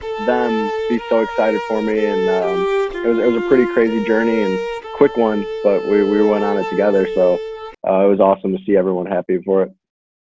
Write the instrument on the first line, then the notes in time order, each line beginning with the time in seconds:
violin
0.01 A4
0.97 A#4
1.95 A4
2.42 G4
2.93 F4
3.85 A#4
4.82 A4